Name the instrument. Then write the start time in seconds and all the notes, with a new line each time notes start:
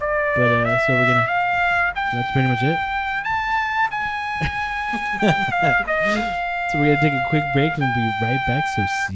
trumpet
0.00 D5
0.64 E5
1.27 F5
1.95 G5
3.24 A5
3.90 G#5
5.19 G5
5.51 F5
5.86 D#5
6.15 F5
7.80 G5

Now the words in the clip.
But uh so we're gonna so that's pretty much it. so we're gonna take a quick break and we'll be right back, so see